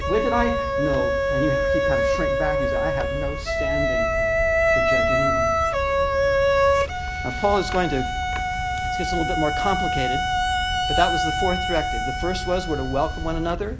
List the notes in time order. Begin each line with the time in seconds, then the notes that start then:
0.00 C#5
3.45 E5
5.72 C#5
6.88 F#5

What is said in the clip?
When did I? No. And you, you kind of shrink back and say, I have no standing to judge anyone. Now, Paul is going to, this gets a little bit more complicated, but that was the fourth directive. The first was we're to welcome one another.